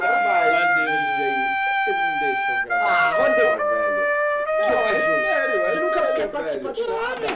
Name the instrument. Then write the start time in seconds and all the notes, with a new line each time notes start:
trumpet
0.00 F5
0.86 G5
2.69 F5
3.11 D#5
3.57 D5
4.45 D#5